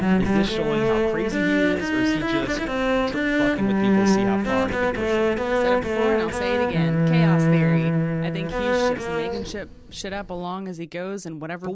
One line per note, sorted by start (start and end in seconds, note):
0.00 0.22 F#3
0.25 0.47 G3
0.48 1.31 A3
1.31 1.76 D4
1.80 2.21 D#4
2.21 2.43 E4
2.46 2.57 D4
2.58 2.67 E4
2.67 3.11 C4
3.13 3.57 D4
3.57 4.45 G3
4.45 4.67 C4
4.72 4.94 B3
4.96 5.37 A3
5.37 5.82 B3
5.82 6.27 A3
6.31 6.73 B3
6.73 8.51 E3
8.51 8.95 B3
8.97 9.41 A#3